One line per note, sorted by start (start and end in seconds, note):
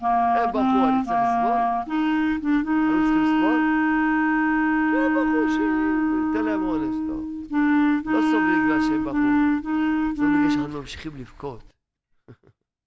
0.00 0.53 A#3
0.53 1.04 C4
1.04 1.85 A#3
1.86 2.39 D#4
2.40 2.63 D4
2.63 7.45 D#4
7.49 8.03 D4
8.03 9.09 D#4
9.09 9.61 D4
9.61 10.14 D#4
10.14 10.68 D4